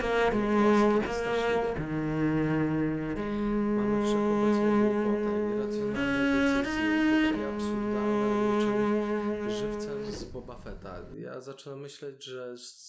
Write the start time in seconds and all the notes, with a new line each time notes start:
0.00 A#3
0.31 G#3
1.06 A#3
1.78 D#3
3.16 G#3
5.95 C#4
6.64 D#4
7.34 G#3